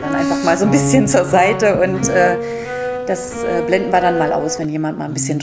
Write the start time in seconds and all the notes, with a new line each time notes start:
0.00 C#4
0.63 C#3
1.31 F#3
1.99 A#3
2.64 B3
3.32 A#3
3.97 B3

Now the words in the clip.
dann einfach mal so ein bisschen zur Seite und mhm. äh, das äh, blenden wir dann mal aus, wenn jemand mal ein bisschen mhm.